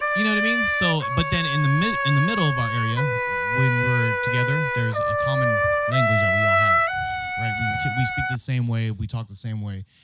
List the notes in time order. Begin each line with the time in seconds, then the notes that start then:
0.00 D5
1.00 C#5
2.95 B4
4.93 D5
5.91 E5
6.87 F#5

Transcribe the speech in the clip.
You know what I mean? So, but then in the mid in the middle of our area, when we're together, there's a common language that we all have, right? We T- we speak the same way, we talk the same way,